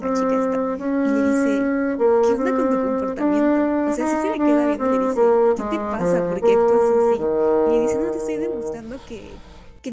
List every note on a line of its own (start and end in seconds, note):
0.00 0.78 C4
0.78 1.98 C#4
1.98 2.36 A#3
2.36 3.16 C4
3.18 3.98 D4
3.98 4.37 D#4
4.37 4.77 D4
4.78 5.15 C4
5.15 5.55 A#3
5.57 5.97 G#3
5.98 6.38 F3
6.41 7.17 A#3
7.17 8.77 D#3